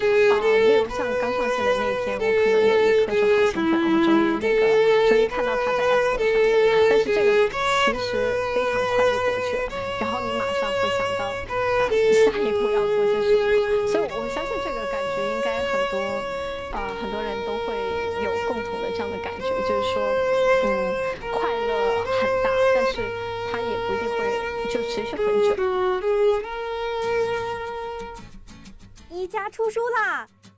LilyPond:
\new Staff \with { instrumentName = "violin" } { \time 4/4 \tempo 4 = 68 gis'8 a'8 b'4. a'4 gis'8 | e'4 a'4 b'4 a'4 | gis'8 cis''8 b'2 cis''4~ | cis''4 b'8 a'8 gis'2 |
cis''2. ais'4~ | ais'2 c''2 | ais'4 c''4 ais'2~ | ais'8 gis'8 fis'8 gis'8 ais'2 | }